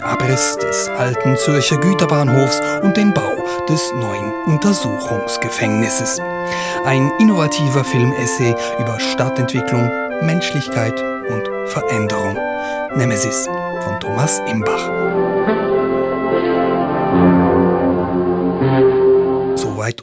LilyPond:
<<
  \new Staff \with { instrumentName = "trumpet" } { \time 4/4 \tempo 4 = 107 f''4 e''8 f''16 g''16 e''4 d''4 | f''4 g''4 a''2~ | a''4 g''2 a''4~ | a''4 ais''4 a''4 g''4~ |
g''4 f''4 g''4 e''4 | d''8 e''8 f''8 a''8 g''4 e''4 | a''4 g''4 f''4 d''4 | e''2 d''2 | }
  \new Staff \with { instrumentName = "horn" } { \time 4/4 e''8 d''4. cis''4 a'4 | d''4. c''2~ c''8 | d''2 c''2~ | c''4 d''4 a'4 d''4 |
c''4 d''2 c''4 | b'4 c''4 d''4 c''4~ | c''4 b'4 a'4 g'4~ | g'4 a'2 g'4 | }
  \new Staff \with { instrumentName = "trombone" } { \time 4/4 f'8 a'8 ais'8 e'8 a'8 g'8 f'4 | a'4 g'4 f'2~ | f'2 e'4 f'4~ | f'1 |
e'4 a'4 g'2~ | g'4 f'8 e'8 d'4 g'4 | f'8 e'8 d'4 c'4 d'4 | c'2 a4 b4 | }
  \new Staff \with { instrumentName = "tuba" } { \time 4/4 d'4 g4 a4 d4 | d'4 e'4 f'4. e'8 | d'8 c'8 ais4 c'4 f4 | f'8 e'8 d'4 c'4 ais4 |
c'2 b4 c'4 | g4 a4 b4 c'4 | f4 g4 a4 b4 | c'4 a4 d4 g4 | }
>>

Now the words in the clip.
Abriss des alten Zürcher Güterbahnhofs und den Bau des neuen Untersuchungsgefängnisses. Ein innovativer Filmessay über Stadtentwicklung, Menschlichkeit und Veränderung. Nemesis von Thomas Imbach. Soweit